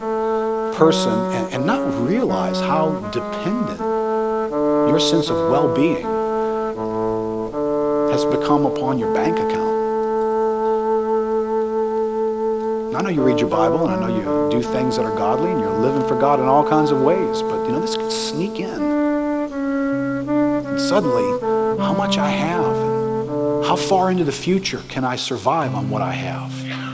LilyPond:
\new Staff \with { instrumentName = "bassoon" } { \time 4/4 \tempo 4 = 80 a4 fis4 cis4 fis4 | gis4 a4 d4 e4 | a4 a,4 d2 | a1~ |
a4. d8 e8 fis8 d8 a8~ | a1~ | a4 d'4 cis'4 d'8 cis'8 | b8 a8 g4 a4 d4 | }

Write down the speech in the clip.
person and, and not realize how dependent your sense of well being has become upon your bank account. I know you read your Bible and I know you do things that are godly and you're living for God in all kinds of ways, but you know, this could sneak in. And suddenly, how much I have and How far into the future can I survive on what I have?